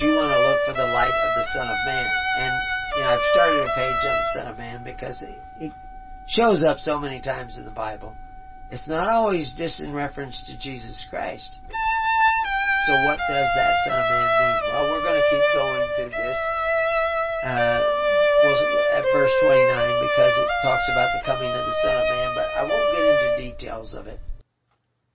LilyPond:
\new Staff \with { instrumentName = "violin" } { \time 4/4 \tempo 4 = 82 d''4 e''4 fis''2 | d''4 e''4 fis''2~ | fis''1~ | fis''1 |
a''4 g''4 f''4 e''4 | d''2 e''2 | d''2 c''4 d''4 | f''4 dis''2 d''4 | }